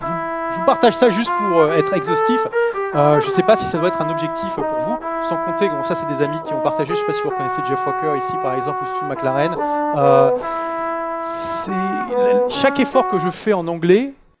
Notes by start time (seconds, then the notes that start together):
0.01 E4
1.25 F4
1.68 G4
2.06 A4
2.52 A#4
2.73 G4
2.93 E4
3.12 A4
3.24 G4
3.34 F#4
3.75 E4
4.59 D#4
5.01 E4
6.45 D#4
6.89 G#4
7.29 F#4
9.14 E4
9.58 D4
9.98 B3
10.42 E4
11.67 F#4
12.08 B3
12.53 C#4
12.93 F#4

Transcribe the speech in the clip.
vous partage ça juste pour être exhaustif. je ne sais pas si ça doit être un objectif pour vous, sans compter, bon, ça c'est des amis qui ont partagé, je ne sais pas si vous reconnaissez Jeff Walker ici par exemple, ou Stu McLaren. chaque effort que je fais en anglais,